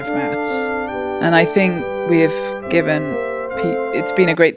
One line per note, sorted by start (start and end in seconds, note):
0.00 0.47 D4
0.00 0.88 A4
0.00 0.87 F5
0.07 1.79 D4
0.48 0.91 C4
0.87 1.32 B3
0.87 1.31 G4
0.87 2.61 G5
1.32 1.76 A3
1.32 1.76 A4
1.76 2.65 G3
1.76 3.51 G4
1.76 2.61 B4
2.61 3.09 C4
2.61 4.35 C5
2.61 3.49 E5
3.09 3.53 A#3
3.49 4.35 A3
3.49 3.95 C4
3.49 4.35 F5
3.96 4.35 D4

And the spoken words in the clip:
of maths. And I think we've given it's been a great